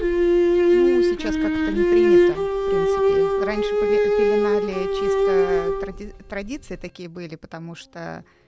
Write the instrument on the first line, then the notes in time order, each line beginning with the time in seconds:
viola
0.00 F4
1.18 D#4
1.75 F4
2.35 G4
3.52 G#4
4.72 G4